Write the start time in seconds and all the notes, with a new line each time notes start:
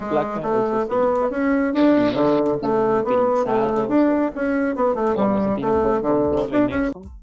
0.00 G#3
0.42 A3
0.88 B3
1.30 C#4
1.73 D4
2.13 D3
2.62 A3
3.03 B3
3.45 A3
3.88 D4
4.35 C#4
4.75 B3
4.94 A3
5.16 G3
5.61 A3
6.01 D3
6.52 D4
6.69 C#4